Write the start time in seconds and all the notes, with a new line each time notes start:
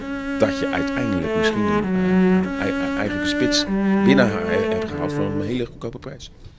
0.00 C#4
1.22 A3
1.53 G#3
1.83 F#3
2.44 C#4
3.07 D4
3.66 G3
4.27 A3
4.88 D3